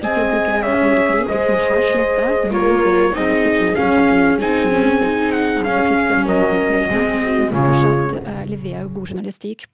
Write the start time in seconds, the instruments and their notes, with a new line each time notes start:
0.00 double bass C4, viola G#4, horn D#5, trumpet G#5
0.62 double bass C#4, horn C#5, trumpet E5
1.27 double bass G#3, horn C5, trumpet D#5
2.50 double bass A#3, viola F4, horn A#4, trumpet C#5
3.12 double bass C4, viola D#4, horn G#4, trumpet D#5
3.75 viola C#4, double bass C#4, trumpet F5
4.40 double bass C4, viola D#4, trumpet G#5
4.70 viola C#4
5.02 viola D#4
5.32 trumpet F#5
5.63 viola C#4, double bass C#4, trumpet F5
6.24 double bass F#3, horn A#4, trumpet D#5
6.89 double bass G#3, viola C4, horn G#4
7.23 horn F#4
7.50 double bass C#3, viola G#3, horn F4, trumpet C#5